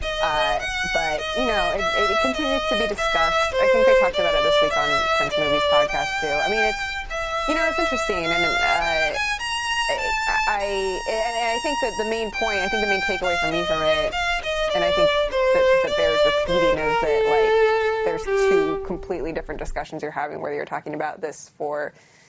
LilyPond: \new Staff \with { instrumentName = "violin" } { \time 4/4 \tempo 4 = 102 dis''4 fis''4 dis''4 e''4 | dis''4 e''4 c''4 d''4 | e''4 d''4 g''2 | e''2 f''4 g''8 gis''8 |
ais''4 a''4 ais''2~ | ais''4 g''4. f''8 dis''4 | f''8 dis''8 d''4 c''4 d''4 | c''8 ais'8 a'2 g'4 | }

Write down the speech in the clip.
Uh, but you know, it, it continues to be discussed. I think they talked about it this week on Prince Movies podcast too. I mean, it's you know, it's interesting, and uh, I, and I think that the main point, I think the main takeaway for me from it, and I think that that bears repeating is that like there's two completely different discussions you're having, whether you're talking about this for